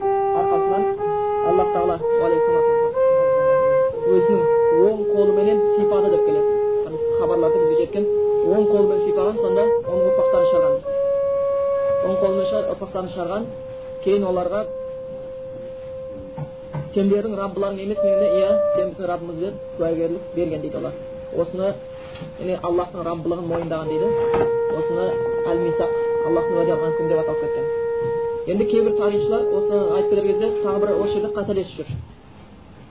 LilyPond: \new Staff \with { instrumentName = "horn" } { \time 4/4 \tempo 4 = 61 g'4 gis'4 ais'4 c''4 | ais'4 gis'2 ais'4 | gis'4. ais'8 c''4 cis''4~ | cis''4 c''2.~ |
c''2~ c''16 d''4 c''8.~ | c''1~ | c''16 ais'2.~ ais'8.~ | ais'4 gis'2. | }